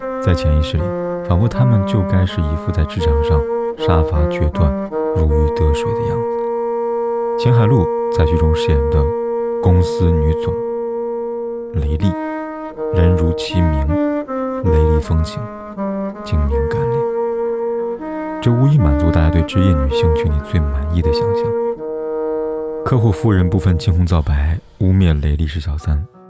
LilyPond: \new Staff \with { instrumentName = "bassoon" } { \time 4/4 \tempo 4 = 80 c'4 f4 g4 gis4 | ais4 dis8 f8 g8 dis8 ais4~ | ais1~ | ais1 |
dis'4 dis4 dis'8 d'8 c'8 ais8 | gis4 g8 gis8 ais2 | dis'4 d'4 c'8 ais8 gis4 | ais4 dis2. | }